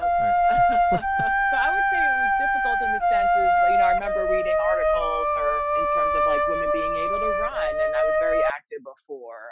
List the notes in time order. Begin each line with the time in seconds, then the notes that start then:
0.00 F5
1.01 G5
3.00 F5
4.02 D#5
5.00 D5
7.51 D#5